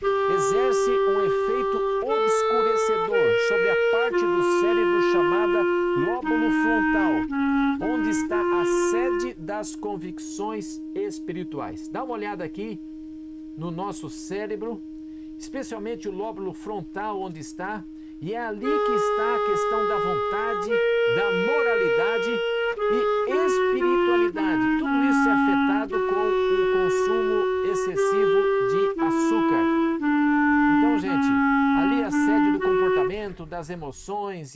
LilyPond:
\new Staff \with { instrumentName = "clarinet" } { \time 4/4 \tempo 4 = 58 g'2 a'4 ais'4 | f'2 dis'4 cis'8 dis'8 | f'4 dis'2.~ | dis'1~ |
dis'2 gis'2 | ais'2 gis'8 fis'8 f'8 dis'8 | cis'4 fis'2 g'4 | e'4 d'4 cis'4 d'8 fis'8 | }